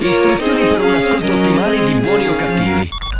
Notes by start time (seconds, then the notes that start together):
0.00 A#3 F4 A#4 C#5
0.39 C4 D#4 G#4 D#5
0.80 C#4 F5
1.02 C4
1.20 F#3 C#4 A#4 D#5
1.58 G#3 C4 G#4
2.04 C#3 C#4 F5
2.22 D#3
2.47 F3
2.65 F#3 A#4